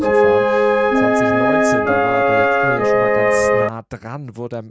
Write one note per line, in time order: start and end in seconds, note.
0.00 0.90 G#3
0.00 3.69 G#4
0.00 0.92 C5
0.00 1.86 G#5
0.90 1.82 C4
0.90 1.85 D#5
1.85 2.77 C#4
1.85 2.77 C#5
1.85 2.78 F5
2.77 3.69 G#3
2.77 3.69 C5
2.77 3.69 D#5